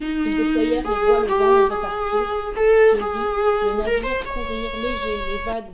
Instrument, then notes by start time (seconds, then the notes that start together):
viola
0.00 D#4
0.84 G#4
1.28 G4
1.69 G#4
2.56 A4
3.00 G#4
3.86 A#4
4.03 C5
4.25 C#5